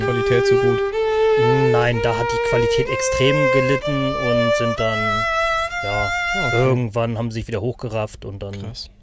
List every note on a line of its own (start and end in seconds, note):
0.00 0.92 G4
0.92 1.87 A4
1.92 2.85 A#4
2.85 3.81 C5
3.81 4.77 D5
4.77 5.69 E5
5.69 6.65 F5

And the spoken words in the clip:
Qualität so gut. Nein, da hat die Qualität extrem gelitten und sind dann, ja, Okay. irgendwann haben sie sich wieder hochgerafft und dann Krass.